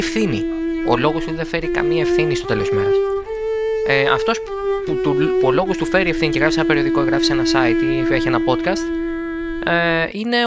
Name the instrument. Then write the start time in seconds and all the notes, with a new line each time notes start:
viola
0.00 E4
1.62 F4
2.43 G4
3.25 A4
4.46 G4
4.84 F#4
5.65 E4